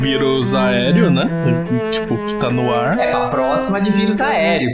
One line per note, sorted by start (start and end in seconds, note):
0.00 0.41 A3
0.42 0.82 G3
0.82 1.24 F3
1.27 1.66 E3
1.66 2.08 A3
2.08 2.49 G#3
2.51 2.93 A3
2.93 3.32 B3
3.32 3.74 C4
3.76 4.18 G3
4.20 4.38 A3
4.38 4.59 G3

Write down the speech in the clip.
vírus aéreo, né? Tipo, que tá no ar. É, pra próxima de vírus aéreo,